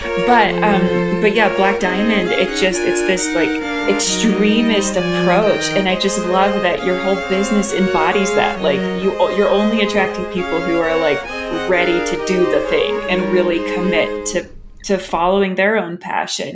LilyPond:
<<
  \new Staff \with { instrumentName = "violin" } { \time 4/4 \tempo 4 = 133 cis''4 c''2 cis''4 | dis''4 f''8 fis''8 gis''4 fis''4 | f''4 dis''2 gis''4 | g''4 dis''2 f''4~ |
f''4 fis''4 f''4 dis''4~ | dis''2. f''4 | fis''4 gis''8 fis''8 f''4 dis''4 | cis''2 c''2 | }
  \new Staff \with { instrumentName = "violin" } { \time 4/4 ais'4 a'2 ais'4 | gis'2 ais'2~ | ais'2~ ais'8 c''8 d''4 | dis''4 c''2 cis''4~ |
cis''1 | c''2. cis''4~ | cis''4 dis''4 ais'4. c''8~ | c''8 ais'16 gis'16 ais'4 gis'2 | }
  \new Staff \with { instrumentName = "viola" } { \time 4/4 f'1 | dis'4 cis'8 dis'8 f'4 dis'4 | d'4 dis'2 f'4 | ais'4 gis'2.~ |
gis'4 fis'4 gis'4 ais'4 | gis'1 | ais'4 gis'2 g'4 | gis'4 dis'2. | }
  \new Staff \with { instrumentName = "cello" } { \time 4/4 ais4 f2 ais4 | c'4 cis'4 d'4 dis'4 | ais8 gis8 fis4 g4 f4 | dis4 gis2 cis'4 |
c'4 ais4 gis4 fis4 | gis2. cis'4 | c'8 ais8 c'4 d'4 dis'4 | ais8 gis8 g4 gis2 | }
>>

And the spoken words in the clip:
but um but yeah, Black Diamond. It's just it's this like extremist approach, and I just love that your whole business embodies that. Like you you're only attracting people who are like ready to do the thing and really commit to to following their own passion.